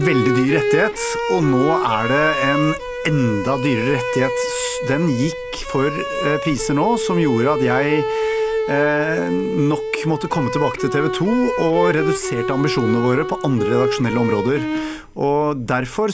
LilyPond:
\new Staff \with { instrumentName = "violin" } { \time 4/4 \tempo 4 = 128 fis'4 gis'4 ais'4 fis'4 | cis''2 b'2~ | b'1 | cis''2 a'2~ |
a'1~ | a'2 b'4 fis'4 | b'4 a'8 g'8 fis'2~ | fis'4 gis'4 ais'4 dis'4 | }